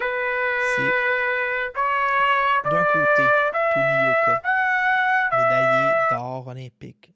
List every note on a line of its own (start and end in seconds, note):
0.00 1.72 B4
1.75 2.63 C#5
2.64 3.52 D5
3.53 4.41 E5
4.43 5.31 F#5
5.31 6.18 E5